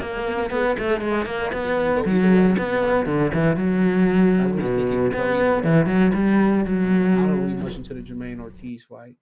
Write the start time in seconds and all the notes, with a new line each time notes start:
0.00 A#3
0.50 B3
0.79 A3
1.00 G#3
1.25 A#3
1.52 B3
2.05 F#3
2.58 B3
3.06 D3
3.33 E3
3.55 F#3
4.60 B2
5.13 B3
5.63 E3
5.86 F#3
6.14 G3
6.64 F#3